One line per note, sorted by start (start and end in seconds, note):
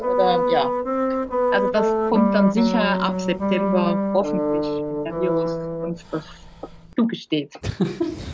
0.00 0.84 B3
0.84 1.26 C4
1.29 1.72 B3
1.73 2.12 A3
2.12 2.54 G3
2.54 3.38 F#3
3.38 4.21 G3
4.21 5.06 D3
5.08 5.93 E3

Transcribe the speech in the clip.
oder ja. Also das kommt dann sicher ab September hoffentlich, wenn der Virus uns das zugesteht.